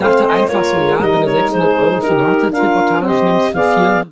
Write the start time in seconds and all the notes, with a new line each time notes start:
0.00 A3 C4 C5 F5
0.26 D#5
0.47 A#3 F4 A#4 C#5
0.75 G#3
0.97 G3 D#4 D#5
1.25 C#5
1.49 G#3 G#4 C5
2.01 D#4 G4 A#4
2.51 D4 F4 A#4 F5
3.00 C4 G4 C5 D#5
3.53 B3 G#4 D5 F5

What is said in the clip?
Ich dachte einfach so, ja, wenn du 600 Euro für eine Hochzeitsreportage nimmst für vier